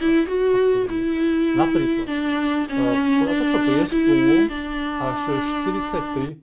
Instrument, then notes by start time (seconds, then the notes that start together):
viola
0.00 E4
0.26 F#4
0.89 E4
2.06 D4
2.69 C#4
3.27 D4
3.91 E4
4.49 D4